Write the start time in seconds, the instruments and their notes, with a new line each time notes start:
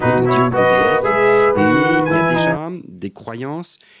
0.00 tuba B2, trombone D#4, horn F#4, trumpet B4
0.25 trombone E4, trumpet C#5
0.52 tuba B3, trombone F#4, horn B4, trumpet D#5
0.80 tuba A#3
1.02 tuba G#3, trombone G#4, trumpet E5
1.55 tuba D#3, trombone F#4, trumpet F#5
2.05 tuba E3, trombone E4, trumpet G#5
2.34 trombone D#4